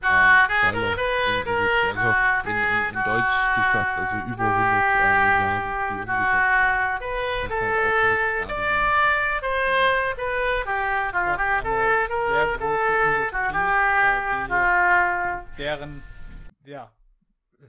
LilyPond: \new Staff \with { instrumentName = "oboe" } { \time 4/4 \tempo 4 = 124 fis'4 gis'8 ais'8 b'4 ais'4 | fis'4 gis'4 fis'2~ | fis'4 g'2.~ | g'8 fis'2 b'4 a'8~ |
a'4. d''2 c''8~ | c''4 b'4 g'4 f'8 g'8 | a'4 ais'4 a'4. fis'8 | g'2 f'2 | }